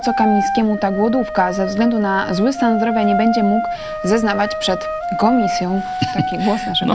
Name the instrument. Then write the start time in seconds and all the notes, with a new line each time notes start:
flute
0.00 G5
0.65 D#5
2.51 F5
3.76 D#5
5.00 F5
5.64 F#5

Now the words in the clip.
co Kamińskiemu ta głodówka. Ze względu na zły stan zdrowia nie będzie mógł zeznawać przed komisją. Taki głos naszego